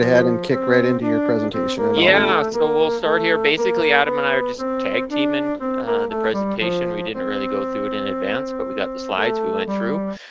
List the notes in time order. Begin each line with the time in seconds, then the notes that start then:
0.00 F3
0.51 C4
1.01 D4
1.52 C4
1.77 A#3
2.05 A3
2.52 A#3
3.01 A3
3.57 A#3
4.03 B3
4.57 C4
5.09 D4
5.59 C4
5.85 A#3
6.09 A3
6.32 G3
6.59 F3
7.13 C4
9.15 A3
9.66 G3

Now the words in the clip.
ahead and kick right into your presentation. yeah, so we'll start here. Basically, Adam and I are just tag teaming uh, the presentation. We didn't really go through it in advance, but we got the slides we went through.